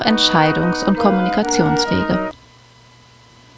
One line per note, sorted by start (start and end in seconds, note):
0.00 0.94 B3
0.00 1.39 D#4
0.00 0.92 F#4
0.00 0.93 D#5
0.93 1.17 A#3
0.93 1.39 B4
0.93 1.40 F5
1.17 1.40 G#3
1.39 1.86 A#3
1.39 1.85 D4
1.39 2.31 A#4
1.39 1.85 F#5
1.85 2.07 G#3
1.85 2.31 D#4
1.85 2.31 D#5
2.07 2.30 F#3